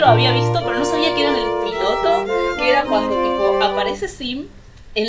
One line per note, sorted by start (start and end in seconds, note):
0.00 0.60 A#2
0.00 0.56 D4
0.00 0.58 F4
0.00 0.58 A#4
0.58 1.15 A#3
0.58 1.70 F4
0.58 2.26 A#4
0.58 1.71 D5
1.15 1.99 A3
1.71 2.29 G4
1.71 2.25 E5
2.01 2.25 G3
2.25 2.53 A3
2.25 2.55 F4
2.25 2.54 C5
2.25 2.81 F5
2.55 2.84 B3
2.55 2.83 D4
2.55 2.84 D5
2.83 3.39 C4
2.83 3.11 D#4
2.83 3.69 C5
2.83 3.10 D#5
3.10 3.39 F4
3.10 3.94 D5
3.39 3.95 G3
3.39 3.99 G4
3.69 3.97 B4